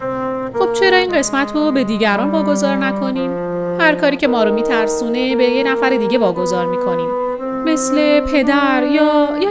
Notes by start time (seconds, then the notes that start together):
0.00 C4
0.53 A#3
1.07 G#3
2.11 G3
3.13 F3
4.22 D#3
5.28 A#3
6.33 B3
7.38 C4
8.40 D4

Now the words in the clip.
خب چرا این قسمت رو به دیگران واگذار نکنیم؟ هر کاری که ما رو میترسونه به یه نفر دیگه واگذار می‌کنیم. مثل پدر یا یا